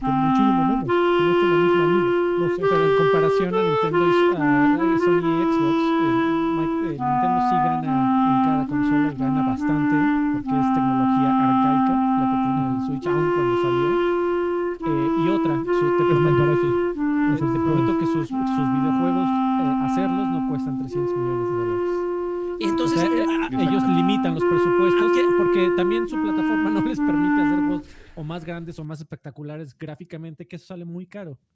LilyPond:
\new Staff \with { instrumentName = "clarinet" } { \time 4/4 \tempo 4 = 69 c'4 f'2 g'4 | a'8 f'8 d'8 e'16 f'16 e'2 | b4 c'4 d'8 c'8 d'4 | c'2. f'4~ |
f'4 e'4 f'4. d'8 | e'4 c'2. | f'2 e'4 c'4 | f'2 dis'4 d'4 | }